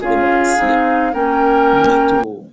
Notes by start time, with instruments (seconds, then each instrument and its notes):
0.00 bassoon C#4, clarinet F4, oboe G#4, flute F5
0.56 bassoon C4, clarinet D#4
1.13 bassoon A#3, clarinet C#4, oboe A#4, flute G5